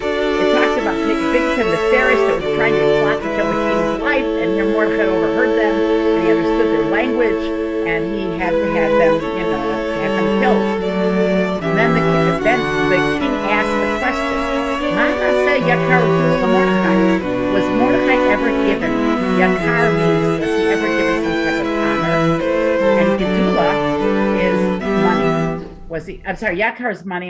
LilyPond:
<<
  \new Staff \with { instrumentName = "violin" } { \time 4/4 \tempo 4 = 75 d''4 e''2 d''4 | e''4 cis''2.~ | cis''2~ cis''8 b'4 cis''8~ | cis''4. d''4 e''4 fis''8~ |
fis''8 e''2 d''4 cis''8~ | cis''4. b'2 e''8~ | e''4. fis''4 g''8 e''4 | c''4 d''4 b'4 e''4 | }
  \new Staff \with { instrumentName = "violin" } { \time 4/4 a'4. b'8 cis''4 a'4 | b'4 a'2.~ | a'2~ a'8 b'4 a'8~ | a'2~ a'8 g'4 fis'8~ |
fis'8 b'4 cis''4. b'4~ | b'8 ais'4 fis'2 e'8 | fis'8 gis'4 a'8 c''8 b'4.~ | b'8 a'16 g'16 a'2 g'4 | }
  \new Staff \with { instrumentName = "viola" } { \time 4/4 fis'4 e'4 a'8 g'8 fis'4 | e'1~ | e'1~ | e'4. a4 cis'4 d'8~ |
d'4. cis'4 d'8 fis'8 g'8~ | g'8 fis'8 e'8 d'4. cis'8 b8~ | b8 e'2.~ e'8~ | e'4 d'2 b4 | }
  \new Staff \with { instrumentName = "cello" } { \time 4/4 d'4 cis'4 a4 d4 | gis4 a2.~ | a2~ a8 gis4 a8~ | a8 g4 fis4 e4 d8~ |
d8 gis4 ais4 b4 e8~ | e8 fis4 b,4 b8 a8 gis8 | fis8 e4 a4. gis8 e8 | a8 g8 fis8 d8 g8 fis8 g8 e8 | }
>>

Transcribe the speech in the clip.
It talked about Bigsan and VaSeresh that were trying to plot to kill the king's life, and here Mordechai overheard them, and he understood their language, and he had had them, you know, had them killed. And then the then the king asked the question, Mama say Yakar Dula Mordechai. Was Mordechai ever given Yakar means was he ever given some type of honor? And Gedula is money. Was he? I'm sorry, Yakar is money.